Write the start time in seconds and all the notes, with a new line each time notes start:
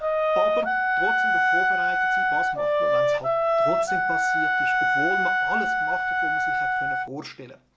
0.00 D#5
0.64 F#5
2.55 D5
3.22 E5
3.86 F#5